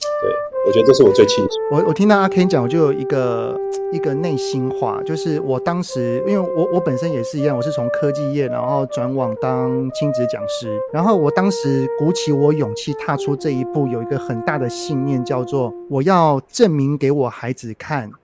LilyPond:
\new Staff \with { instrumentName = "horn" } { \time 4/4 \tempo 4 = 120 d''4 c''4 b'4 a'4 | g'1~ | g'2.~ g'8. c''16~ | c''2~ c''8. d''4~ d''16~ |
d''8. dis''4 d''8 c''8 ais'4 dis''16~ | dis''8. d''8 c''8 ais'2~ ais'16~ | ais'4.~ ais'16 a'8 g'8 f'4~ f'16~ | f'1 | }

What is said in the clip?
对。我觉得这是我最清楚。我我听到阿 Ken 讲，我就有一个一个内心话，就是我当时，因为我我本身也是一样，我是从科技业，然后转往当亲子讲师，然后我当时鼓起我勇气踏出这一步，有一个很大的信念，叫做我要证明给我孩子看。